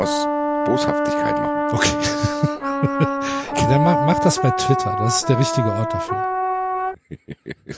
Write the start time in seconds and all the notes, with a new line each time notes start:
0.00 D4
2.60 C#4
3.50 D4
4.35 F#4
5.22 E4
6.08 F#4